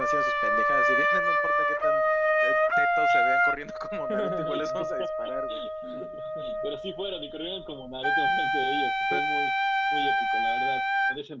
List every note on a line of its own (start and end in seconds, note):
0.00 1.79 D5
1.80 2.70 D#5
2.70 3.57 F5
3.57 8.02 D#5
8.02 11.16 G5